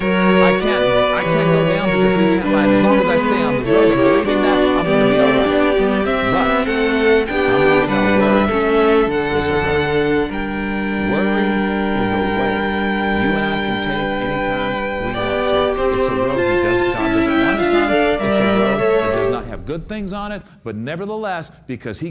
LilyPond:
<<
  \new Staff \with { instrumentName = "violin" } { \time 4/4 \tempo 4 = 99 cis''4 d''4 cis''2 | b'2 cis''4 d''4~ | d''2 e''4 fis''4 | g''4 fis''8 e''4. fis''4~ |
fis''4 g''2.~ | g''1~ | g''2. a''4~ | a''8 g''8 f''4 e''2 | }
  \new Staff \with { instrumentName = "violin" } { \time 4/4 ais'4 b'2 ais'4 | b'2 a'8 g'8 fis'4 | g'2. a'4 | g'4 b'4 a'2~ |
a'4 ais'2.~ | ais'2. b'4~ | b'4 d''4 c''2 | e''4. d''4. cis''4 | }
  \new Staff \with { instrumentName = "viola" } { \time 4/4 fis'2 g'4 fis'8 e'8 | d'8. cis'16 b4 e'4 d'4 | b8 c'8 d'8 b8 c'2 | d'2 cis'4 d'4~ |
d'1~ | d'1~ | d'4 g'2 f'4 | e'4 f'8 a'8 ais'4 a'8 g'8 | }
  \new Staff \with { instrumentName = "cello" } { \time 4/4 fis4 b4 e4 fis4 | g4 gis4 a8 ais8 b4 | g8 a8 b8 g8 c'8 b8 a4 | b4 g4 a4 d4~ |
d4 g2.~ | g1~ | g4 b4 c'4 f'4 | cis'4 d'4 g4 a4 | }
>>